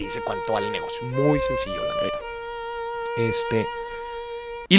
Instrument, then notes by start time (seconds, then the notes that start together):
violin
0.02 A#4
1.11 C5
1.66 D5
2.20 A#4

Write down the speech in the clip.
dice cuánto vale el negocio. Muy sencillo, la neta. Este. Y